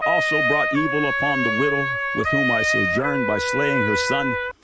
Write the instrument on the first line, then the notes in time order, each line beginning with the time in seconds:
trumpet
0.01 D#5
0.75 C#5
2.24 D#5
3.03 B4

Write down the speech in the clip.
also brought evil upon the widow with whom I sojourned by slaying her son?